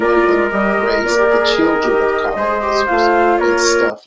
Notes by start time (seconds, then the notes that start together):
0.00 A#3 F4 A#4 D5
0.27 G#3
0.50 G3 G4 D#5
0.77 G#3
1.04 A#3 F4 D5
1.17 G4
1.30 G#4
1.56 D#3 D#5
1.81 G4
2.35 G#3 G#4 C5
2.61 G4
2.86 A3 F4 F5
3.38 A#3 A#4 C#5